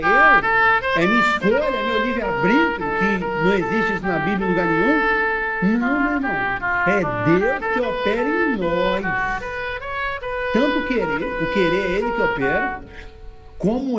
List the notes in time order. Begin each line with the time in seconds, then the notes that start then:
0.01 G4
0.41 A4
0.81 C5
1.00 D5
1.40 C5
1.51 A#4
1.60 C5
2.22 A#4
2.79 A4
3.20 A#4
3.59 A4
4.02 G4
4.39 A4
5.79 F4
6.22 G4
6.60 F4
7.01 D4
7.39 G4
7.60 A4
7.81 B4
8.16 A4
8.61 B4
9.02 F#4
9.41 B4
9.80 C#5
10.21 B4
10.99 A#4
11.20 B4
12.01 A#4
12.40 F#4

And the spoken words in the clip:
Eu? É minha escolha, é meu livre-arbítrio, que não existe isso na Bíblia em lugar nenhum? Não, meu irmão. É Deus que opera em nós. Tanto querer, o querer é Ele que opera, como